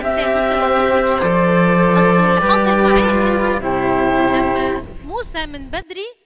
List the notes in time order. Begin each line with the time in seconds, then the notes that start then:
0.00 C4 G4 E5
0.60 C5
1.21 F3 A4 D5
2.40 G3 G4 B4
3.01 F4
3.59 C3 E4 G4 C5